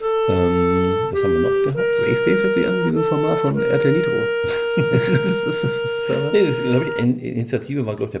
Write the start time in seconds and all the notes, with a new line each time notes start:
0.00 A4
1.12 G4
1.74 A#4
2.93 A4
3.54 A#4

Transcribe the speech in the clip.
Ähm, was haben wir noch gehabt? Race Days hört sich an wie so ein Format von RTL Nitro. das ist, das ist, aber- Nee, das glaube ich, In- Initiative war, glaube ich, der